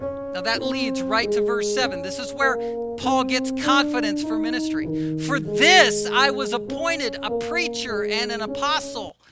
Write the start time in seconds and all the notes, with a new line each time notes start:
0.00 C#4
0.59 C4
1.21 G#3
1.81 C#4
2.40 A#3
3.02 C4
3.63 D4
4.22 D#4
4.83 D#3
5.45 G#3
6.68 C#4
7.28 A#3
7.87 G#3
8.47 C#4